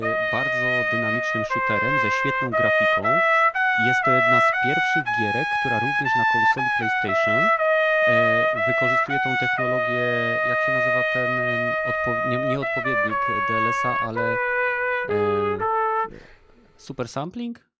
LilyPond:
\new Staff \with { instrumentName = "trumpet" } { \time 4/4 \tempo 4 = 119 dis''2. c''4~ | c''4 dis''4 e''4 fis''4 | e''4 fis''4 gis''2 | a''4 gis''8 fis''8 e''4 dis''4~ |
dis''4 e''4 fis''4 dis''4~ | dis''1~ | dis''4 e''8 d''8 cis''2 | b'2 gis'4 a'4 | }